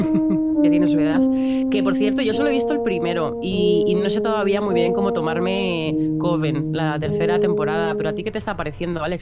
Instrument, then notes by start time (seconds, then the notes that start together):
tuba
0.00 D#4
0.54 D4
1.11 C4
2.33 A#3
3.51 G#3
4.68 A#3
5.85 D#3
7.03 G#3